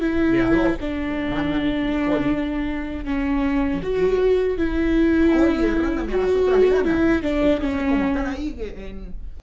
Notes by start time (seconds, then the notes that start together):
0.00 E4
0.80 D4
3.04 C#4
3.83 F#4
4.57 E4
6.08 F#4
6.84 E4
7.22 D4
7.61 C#4